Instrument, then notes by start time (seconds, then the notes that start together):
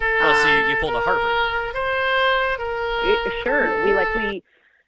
oboe
0.00 A4
0.87 A#4
1.74 C5
2.58 A#4
3.46 A4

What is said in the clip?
Oh, so you, Um, you pulled a Harvard. Eh, Sure. We like we